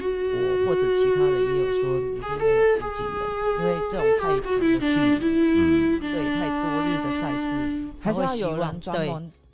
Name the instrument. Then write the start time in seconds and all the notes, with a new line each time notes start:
viola
0.00 F#4
2.21 G#4
2.39 A4
2.80 G#4
3.99 A4
4.19 G4
4.44 F#4
4.61 E4
4.80 D4
5.20 E4
6.01 D4